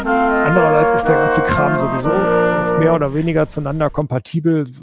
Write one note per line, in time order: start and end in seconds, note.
0.00 0.52 A3
0.00 0.49 C4
0.00 1.03 F4
0.00 0.29 F5
0.29 0.53 D#5
0.53 1.02 A#3
0.53 1.51 A#3
0.53 1.03 C#5
1.02 1.51 D#3
1.02 1.52 F#4
1.02 2.03 C5
1.51 2.00 F3
1.51 2.01 A3
1.51 1.77 F4
1.78 2.02 D#4
2.02 3.00 A#2
2.02 3.02 F3
2.02 3.01 D4
2.02 3.01 A#4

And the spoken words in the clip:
Andererseits ist der ganze Kram sowieso äh, mehr oder weniger zueinander kompatibel,